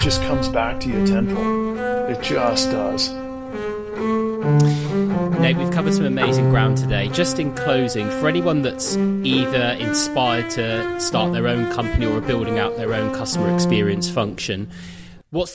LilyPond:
\new Staff \with { instrumentName = "double bass" } { \time 4/4 \tempo 4 = 135 c'2 g4 a4 | b4 c'2. | gis4 a4 d4 g8 f8 | e8 f8 g4 c2 |
c'4 b4 c'2 | g4 c'4 d'4 e'4 | f'4 f4 f'8 e'8 d'8 c'8 | ais4 c'4 f2 | }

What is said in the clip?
just comes back to you tenfold. It just does. Nate, we've covered some amazing ground today. Just in closing, for anyone that's either inspired to start their own company or are building out their own customer experience function, what's